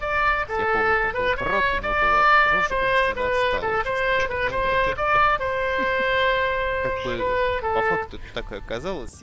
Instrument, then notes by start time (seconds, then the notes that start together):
oboe
0.00 D5
0.48 A4
1.14 B4
1.36 C#5
1.82 D5
2.69 C5
3.15 B4
3.61 A4
3.84 C5
4.29 B4
4.50 C5
4.97 D5
5.39 C5
7.18 B4
7.62 A4